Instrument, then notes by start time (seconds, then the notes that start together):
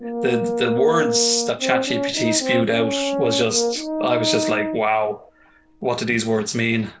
horn
0.00 A#3
1.59 C4
1.85 C#4
2.14 D#4
2.39 C4
2.67 C#4
3.48 A#3
3.75 D#4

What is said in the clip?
the the words that ChatGPT spewed out was just I was just like wow what do these words mean?